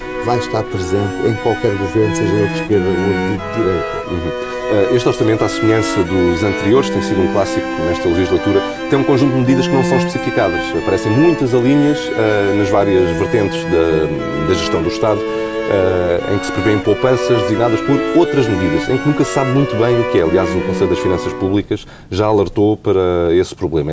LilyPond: <<
  \new Staff \with { instrumentName = "violin" } { \time 4/4 \tempo 4 = 89 b'4 fis''2 gis''4 | fis''4 e''4 dis''2 | e''4 fis''4 g''2~ | g''2 a''4 g''4 |
a''4 fis''2 gis''4~ | gis''4 e''4 cis''2 | fis''4 d''4 e''4 fis''4~ | fis''8 e''8 d''4 cis''8 b'4. | }
  \new Staff \with { instrumentName = "violin" } { \time 4/4 fis'2 b'2 | ais'4 b'2.~ | b'8 ais'8 b'2 c''4 | d''4 c''2. |
cis''4 b'2.~ | b'2 a'2 | cis''4 b'4. a'4 b'8 | cis''4. b'8 ais'4 fis'4 | }
  \new Staff \with { instrumentName = "viola" } { \time 4/4 dis'4 cis'4 dis'4 e'8 dis'8 | cis'4 gis'4 fis'2 | e'4 dis'4 e'2 | d'4 e'4 f'4 e'4~ |
e'4 dis'2 e'4~ | e'1 | cis'4 fis'4 e'4 d'4 | cis'8 fis'4. e'8 d'4. | }
  \new Staff \with { instrumentName = "cello" } { \time 4/4 b4 ais4 b4 e4 | fis4 gis8 ais8 b2 | cis'4 b8 a8 g4 c'4 | b4 c'4 f4 c'4 |
a4 b2 e4~ | e4 gis4 a2 | ais4 b4 cis'4 d'4 | ais4 b4 fis4 b,4 | }
>>